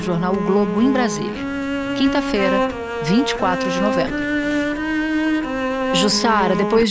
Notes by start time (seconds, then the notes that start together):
0.00 G#3
1.35 C#4
2.36 C4
2.70 A#3
3.38 C4
4.09 D4
4.75 D#4
5.43 C4
6.10 G#3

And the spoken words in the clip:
jornal o Globo em Brasília. Quinta-feira, 24 de novembro. Jussara, depois